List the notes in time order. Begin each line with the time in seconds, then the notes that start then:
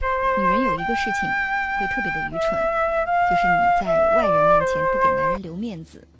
0.01 C5
0.77 G5
2.31 E5
3.05 F5
3.85 E5
4.22 D5
4.60 C5